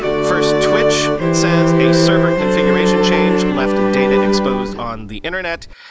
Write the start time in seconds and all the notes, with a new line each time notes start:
0.00 D3 A3 F#4 D5
1.18 E3 E4 G4 C5
2.36 F#3 D4 A4
3.53 G3 G4 B4